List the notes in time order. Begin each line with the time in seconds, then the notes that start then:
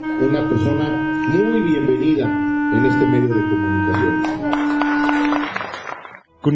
0.00 D#4
2.19 D4
3.28 D#4
4.38 D4